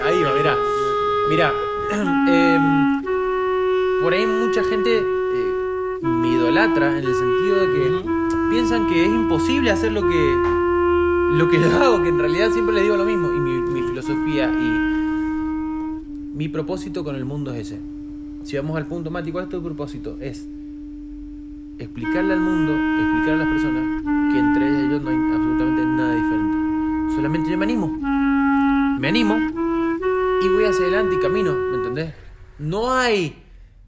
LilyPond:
\new Staff \with { instrumentName = "clarinet" } { \time 4/4 \tempo 4 = 60 gis'2 cis'4 fis'4~ | fis'2 e'4 fis'4 | e'2 f'2~ | f'2 dis'2 |
d'1~ | d'2 dis'2 | d'4 dis'2. | cis'4 dis'8 e'8 fis'2 | }